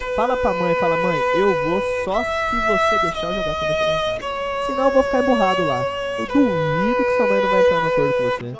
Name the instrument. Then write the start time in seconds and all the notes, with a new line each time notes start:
violin
0.00 B4
2.13 E5
3.13 D#5
4.21 C#5
6.29 B4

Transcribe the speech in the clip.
Fala pra mãe, fala, mãe, eu vou só se você deixar eu jogar quando eu chegar em casa. Senão eu vou ficar emburrado lá. Eu duvido que sua mãe não vai entrar no acordo com você.